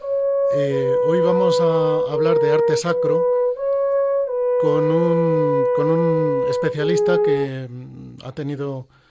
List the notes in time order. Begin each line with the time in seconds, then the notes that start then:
0.00 C#5
0.69 B4
2.10 A#4
2.85 B4
3.56 C#5
4.27 B4
6.77 G#4